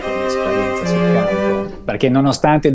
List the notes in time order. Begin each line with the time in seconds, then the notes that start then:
0.00 C4 G4 C5 D#5
0.81 F3 G#4 D5
1.26 G3 G4 B4